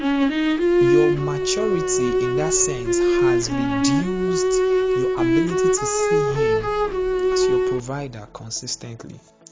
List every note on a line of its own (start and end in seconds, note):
0.00 0.29 C#4
0.29 0.58 D#4
0.58 1.15 F4
1.17 2.85 F#4
2.85 3.43 F4
3.48 4.03 C#4
4.03 5.18 F#4
5.18 5.47 E4
5.49 5.77 F#4
5.77 6.34 G#4
6.35 6.62 A4
6.62 6.91 G#4
6.91 7.78 F#4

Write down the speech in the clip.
your maturity in that sense has reduced your ability to see Him as your provider consistently.